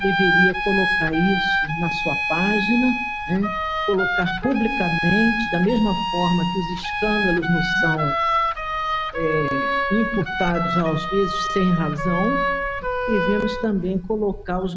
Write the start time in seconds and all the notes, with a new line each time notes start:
0.00 G5
0.53 G#5
1.12 G5
1.67 G#5
3.42 D#5
3.97 F5
4.25 F#5
4.42 G#4
4.54 G#5
5.67 A#5
6.83 G#5
7.42 F#5
7.97 E5
8.55 D#5
9.13 C#5
10.24 F#5
10.54 E5
10.84 D#5
11.96 C#5
12.82 B4